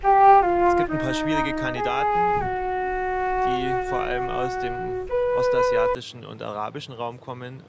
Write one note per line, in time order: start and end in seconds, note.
0.03 0.42 G4
0.42 0.86 F4
0.87 1.76 D#4
1.76 2.40 G#4
2.40 5.05 F#4
5.09 5.95 B4